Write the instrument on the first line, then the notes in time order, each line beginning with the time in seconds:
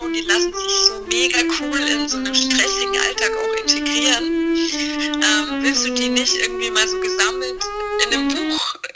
viola
0.01 E4
0.25 F4
0.52 G4
1.06 F4
1.33 E4
1.58 D4
2.09 C4
2.61 G4
3.15 A4
3.64 D4
4.18 E4
4.71 D4
5.47 C#4
5.73 B3
6.27 F#4
7.59 G#4
8.11 C#4
8.34 D#4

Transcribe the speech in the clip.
und die lassen sich so mega cool in so einem stressigen Alltag auch integrieren. Ähm, willst du die nicht irgendwie mal so gesammelt in einem Buch